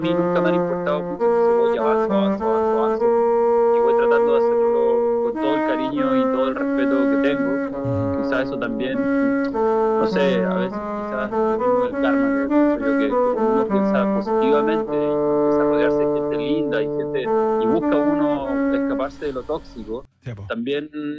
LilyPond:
\new Staff \with { instrumentName = "bassoon" } { \time 4/4 \tempo 4 = 101 f2 ais4 a8 g8 | a4 ais2.~ | ais4 dis'4 c'4 cis'4~ | cis'4 cis2 cis'4 |
a4 fis4 gis4 a8 b8 | cis'4 d'8 cis'8 b8 a8 g4 | a4 d2.~ | d4 a4 d'4 cis'4 | }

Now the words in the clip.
mí nunca me han importado mucho, entonces voy y avanzo, avanzo, avanzo, avanzo, y voy tratando de hacerlo lo- con todo el cariño y todo el respeto que tengo, Ujú. quizás eso también, no sé, a veces quizás lo mismo del karma, que pienso yo, que, que cuando uno piensa positivamente y uno empieza a rodearse de gente linda y gente y busca uno escaparse de lo tóxico, Sí, también